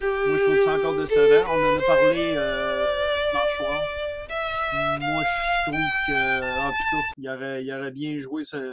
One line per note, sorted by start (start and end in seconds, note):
0.00 1.07 G4
1.09 1.45 A4
1.46 1.79 B4
1.79 2.14 C5
2.14 4.28 D5
4.28 5.00 E5
5.00 5.71 F5
5.72 6.41 G5
6.41 7.12 A5